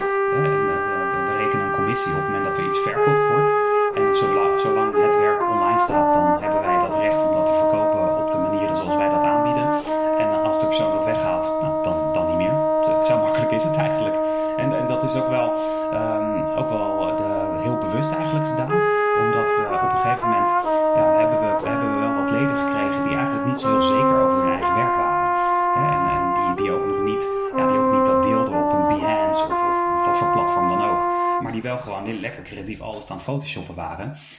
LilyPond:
\new Staff \with { instrumentName = "trombone" } { \time 4/4 \tempo 4 = 61 g'2. gis'4 | g'4 gis'8 f'8 d'8 dis'16 f'16 dis'4~ | dis'4 d'4 dis'2~ | dis'1~ |
dis'2. gis'4 | fis'8 f'8 dis'4 cis'2 | c'4 f'2 g'4 | c'4 d'8 dis'8 f'2 | }